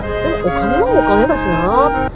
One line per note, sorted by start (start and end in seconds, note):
0.00 0.45 G#3
0.00 0.86 G#4
0.00 0.44 C5
0.00 0.42 D#5
0.43 0.87 C#4
0.43 0.61 C#5
0.43 0.85 F5
0.61 0.82 C5
0.85 1.68 D#4
0.85 1.30 D#4
0.85 1.27 A#4
0.85 1.27 G5
1.27 1.71 G#3
1.27 1.69 C5
1.27 1.68 G#5
1.68 1.92 A#3
1.68 1.89 C#4
1.68 2.08 A#4
1.68 2.08 G5
1.90 2.08 C4
1.90 2.08 D#4